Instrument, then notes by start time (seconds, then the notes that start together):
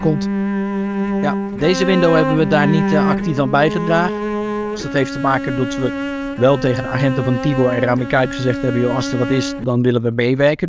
cello
0.00 G3
1.61 C4
2.38 G3
3.20 G#3
4.82 C#4
6.37 C4
8.00 C#4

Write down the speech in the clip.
komt? Ja, deze window hebben we daar niet actief aan bijgedragen. Dat heeft te maken dat we wel tegen de agenten van Tibor en Rami Kuip gezegd hebben, joh, als er wat is, dan willen we meewerken.